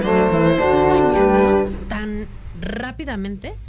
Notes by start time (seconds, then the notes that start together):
0.00 F#3 A3 D4 C5
0.29 E3 E4
0.56 D3 D4 F#4
1.12 G3 G4 B4